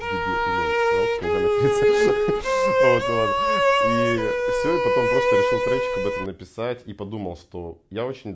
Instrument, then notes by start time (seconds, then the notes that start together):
violin
0.00 A#4
1.22 G#4
2.43 C5
3.00 C#5
4.17 B4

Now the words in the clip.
дебил. Блин, жалко, что нельзя материться. вот, ну ладно. И все, и потом просто решил тречик об этом написать и подумал, что я очень